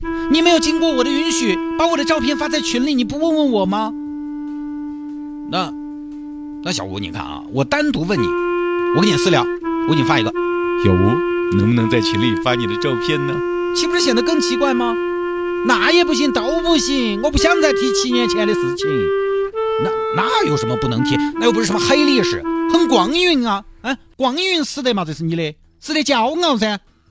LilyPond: \new Staff \with { instrumentName = "clarinet" } { \time 4/4 \tempo 4 = 83 e'1 | d'1~ | d'2.~ d'16 f'8.~ | f'4~ f'16 e'4 f'4.~ f'16~ |
f'16 e'4 f'2~ f'8.~ | f'1 | g'4 f'4 g'4 a'4~ | a'4 d'8 e'8 f'4 e'4 | }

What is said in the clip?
你没有经过我的允许，把我的照片发在群里，你不问问我吗？那那小吴，你看啊，我单独问你。我给你私聊，我给你发一个，小吴能不能在群里发你的照片呢？岂不是显得更奇怪吗？那也不行，都不行，我不想再提七年前的事情。那那有什么不能提？那又不是什么黑历史，很光晕啊！哎，光晕死的嘛，这是你的，值得骄傲噻。